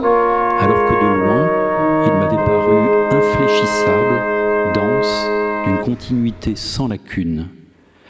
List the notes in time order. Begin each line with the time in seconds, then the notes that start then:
0.00 A#3 F4 A#4 C#5
0.60 G#3
1.18 F#3 D#4
1.75 D#3
2.36 G#3 G#4 C5